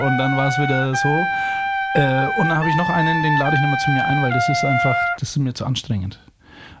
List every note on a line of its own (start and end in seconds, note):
0.00 0.86 F#5
0.92 2.61 G5
2.61 3.44 A5
3.44 4.30 G5
4.30 5.15 F5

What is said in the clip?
Und dann war es wieder so. Äh, und dann habe ich noch einen, den lade ich nicht mehr zu mir ein, weil das ist einfach, das ist mir zu anstrengend.